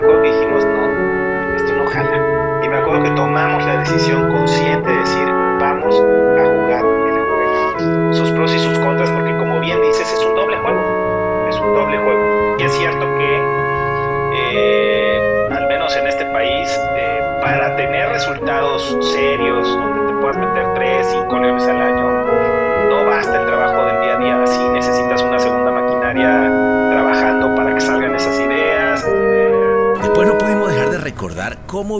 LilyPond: <<
  \new Staff \with { instrumentName = "trumpet" } { \time 4/4 \tempo 4 = 62 a'2. b'4~ | b'4 a'4 b'4 cis''4 | b'2 cis''2 | c''4 cis''2 dis''4 |
f''2. cis''4~ | cis''2 dis''4 e''4 | fis''8 e''8 dis''2 fis''4~ | fis''4 e''4 dis''8 cis''8 b'4 | }
  \new Staff \with { instrumentName = "horn" } { \time 4/4 e'4 fis'8 gis'8 a'2 | gis'4 fis'4 e'4. fis'8 | gis'2 a'2 | gis'2. c''4 |
cis''2. ais'8 gis'8 | fis'8 gis'8 ais'4 b'2 | cis''4 b'2 gis'4~ | gis'2 ais'4 gis'4 | }
  \new Staff \with { instrumentName = "trombone" } { \time 4/4 cis'2 e'4 fis'4 | e'8 d'8 cis'4 b4 cis'8 dis'8 | e'2. dis'4~ | dis'4 f'2 gis'4~ |
gis'1 | cis'4 fis'2 gis'4 | fis'2. dis'4~ | dis'4 cis'4 ais4 dis'4 | }
  \new Staff \with { instrumentName = "tuba" } { \time 4/4 a8 gis8 fis4 cis4 d4 | e4 fis4 gis4 a4 | e2 a4 fis4 | gis4 cis2 gis4 |
cis'2 cis4 cis'8 b8 | ais8 gis8 fis4 b4 ais8 gis8 | ais4 b2 c'4~ | c'4 cis'4 g4 gis4 | }
>>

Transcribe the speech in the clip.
acuerdo que dijimos, no, esto no jala. Y me acuerdo que tomamos la decisión consciente de decir, vamos a jugar el juego. Sus pros y sus contras, porque como bien dices, es un doble juego. es un doble juego. Y es cierto que, eh, al menos en este país, eh, para tener resultados serios donde te puedas meter 3, 5 leones al año, no basta el trabajo del día a día, sí necesitas una segunda maquinaria trabajando para que salgan esas ideas. Después no pudimos dejar de recordar cómo